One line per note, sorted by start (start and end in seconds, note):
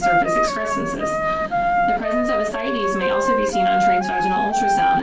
0.01 0.24 F5
0.24 0.47 D#5
0.47 0.97 C#5
0.98 1.48 D#5
1.50 2.00 F5
2.00 2.50 D#5
2.51 3.00 C#5
3.00 3.50 C5
3.51 4.00 F5
4.00 4.50 G#5
4.50 5.00 G5